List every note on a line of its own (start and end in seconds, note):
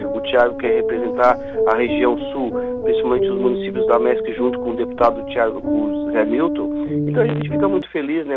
0.00 0.62 C#4
0.62 0.94 A3
0.94 1.25 B3
1.25 1.53 C#4
1.53 1.85 A3
1.87 2.18 D4
2.18 2.49 C#4
2.51 2.81 B3
2.81 3.12 A3
3.16 3.74 G3
3.74 4.36 A3
4.36 4.99 B3
4.99 5.62 C#4
5.63 6.86 D4
6.86 7.49 D3
7.50 7.82 D4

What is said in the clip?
O Tiago quer representar a região sul, principalmente os municípios da MESC, junto com o deputado Tiago, com o Zé Milton. Então a gente fica muito feliz, né?